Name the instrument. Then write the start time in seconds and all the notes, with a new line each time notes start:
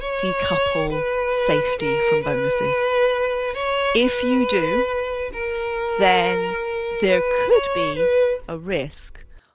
violin
0.00 C#5
0.90 B4
1.78 A#4
2.21 B4
3.54 C#5
3.98 B4
5.33 A#4
7.07 B4
7.52 C#5
7.95 B4